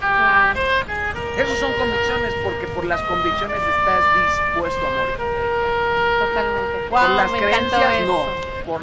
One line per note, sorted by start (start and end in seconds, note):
0.00 0.55 G4
0.55 0.83 C5
0.87 1.14 G#4
1.14 2.87 A#4
2.92 3.48 D#5
3.48 4.63 D5
4.63 5.18 C5
5.18 6.91 A#4
6.91 8.64 C5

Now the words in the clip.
Claro. Esas son convicciones porque por las convicciones estás dispuesto a morir. Totalmente. por Wow, las me encantó creencias eso. no, por